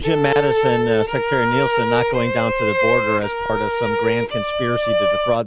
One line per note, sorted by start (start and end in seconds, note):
0.02 1.07 A4
1.07 2.13 A#4
2.13 3.20 C5
3.21 4.28 A#4
4.30 5.36 D5